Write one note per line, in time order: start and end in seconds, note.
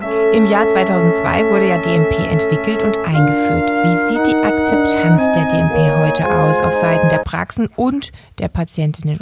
0.00 3.10 A3
0.00 3.11 C#4
0.00 3.10 A4
0.00 3.11 E5
3.11 4.15 D4
3.11 4.13 F4
3.11 5.16 A#4
3.11 4.14 F5
4.13 6.20 D#4
4.13 4.66 D#4
4.13 5.17 F#5
4.68 5.16 D4
5.16 5.67 C4
5.16 5.68 D#5
5.16 7.23 G#5
5.70 6.22 A#3
5.70 6.21 C#5
6.21 7.23 G#3
6.21 6.73 F4
6.21 7.23 C5
6.73 7.23 D#4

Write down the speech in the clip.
Im Jahr 2002 wurde ja DMP entwickelt und eingeführt. Wie sieht die Akzeptanz der DMP heute aus auf Seiten der Praxen und der Patientinnen